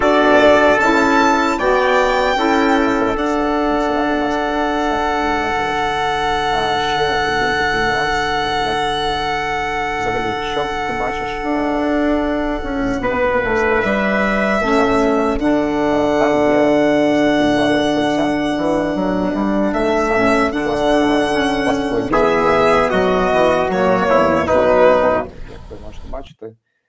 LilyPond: <<
  \new Staff \with { instrumentName = "violin" } { \time 4/4 \tempo 4 = 76 d''4 a''4 g''2 | fis''1~ | fis''1~ | fis''1~ |
fis''4. e''2 fis''8~ | fis''1~ | fis''4 e''4 fis''2 | e''4 dis''4 cis''4 b'4 | }
  \new Staff \with { instrumentName = "trumpet" } { \time 4/4 a'2 d''4 a'4~ | a'1~ | a'1~ | a'1~ |
a'8 b'2 a'4.~ | a'1~ | a'1 | gis'4 fis'4. e'8 dis'4 | }
  \new Staff \with { instrumentName = "saxophone" } { \time 4/4 fis'4 e'4 fis'4 e'4 | d'1~ | d'1~ | d'1~ |
d'2~ d'8 cis'4 d'8~ | d'1~ | d'4. cis'8 d'4 cis'4 | b2 ais4 fis4 | }
  \new Staff \with { instrumentName = "bassoon" } { \time 4/4 d'4 cis'4 b4 cis'4 | d'2. d4~ | d1~ | d2~ d8 d'4. |
cis'8 b8 a8 g4 a4 d8~ | d2.~ d8 e8 | fis8 g8 a4 d2 | e4 fis8 e8 fis8 e,8 b,4 | }
>>